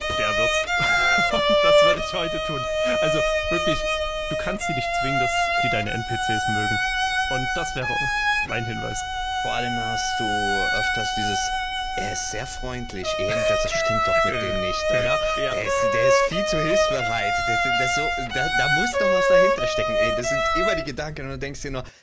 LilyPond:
\new Staff \with { instrumentName = "violin" } { \time 4/4 \tempo 4 = 92 dis''4 f''4 d''4 dis''4~ | dis''2. f''4~ | f''4 fis''2. | gis''4 fis''2.~ |
fis''1 | dis''4 e''4 dis''2 | cis''4 dis''4 f''2 | fis''4 cis''4 dis''4 e''4 | }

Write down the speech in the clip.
der wird's. und das würde ich heute tun. Also wirklich, du kannst die nicht zwingen, dass die deine NPCs mögen. Und das wäre mein Hinweis. Vor allem hast du öfters dieses, er ist sehr freundlich. Irgendwas stimmt doch mit dem nicht, oder? Ja. Der, ist, der ist viel zu hilfsbereit. Das, das so, da, da muss doch was dahinter stecken. Ey, das sind immer die Gedanken und du denkst dir nur,